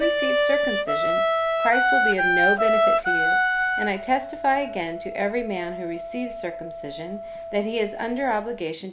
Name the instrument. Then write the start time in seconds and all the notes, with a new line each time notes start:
clarinet
0.00 D5
0.86 E5
1.71 F#5
2.16 G5
2.57 E5
3.04 F#5
3.90 E5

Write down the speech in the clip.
receive circumcision, Christ will be of no benefit to you. And I testify again to every man who receives circumcision that he is under obligation